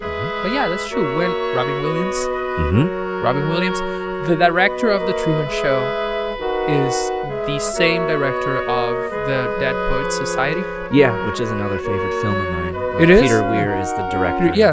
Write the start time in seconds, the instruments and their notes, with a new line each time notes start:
0.00 bassoon G#3, clarinet G#4, oboe B4, flute E5
0.89 bassoon A#3, clarinet F#4, oboe C#5
1.81 bassoon B3, flute D#5
2.30 oboe B4
2.72 bassoon F#3, oboe A#4, flute C#5
4.54 bassoon B3, oboe B4, flute D#5
4.98 bassoon A#3
5.45 bassoon G#3, clarinet G#4, flute E5
6.38 bassoon D#3, clarinet F#4, flute F#5
7.26 bassoon G#3, clarinet G#4, flute E5
7.72 bassoon A#3, clarinet F#4, oboe C#5
8.18 bassoon B3, flute D#5
8.65 bassoon A#3
9.09 bassoon G#3, clarinet G#4, oboe B4
9.55 bassoon F#3
9.99 bassoon F3, flute C#5
10.90 bassoon F#3, clarinet F#4, oboe A#4
11.31 bassoon G#3, oboe B4
11.81 bassoon A#3, oboe C#5
12.27 bassoon F#3
12.72 bassoon B3, oboe B4, flute D#5
13.16 bassoon C#4, flute F5
13.64 bassoon D#4, oboe A#4, flute F#5
14.06 bassoon C#4, clarinet F4